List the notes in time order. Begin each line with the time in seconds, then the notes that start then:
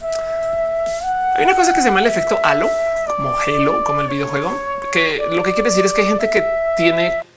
0.00 E5
1.01 F#5
2.04 E5
3.07 D5
4.08 C#5
5.17 D5
6.19 E5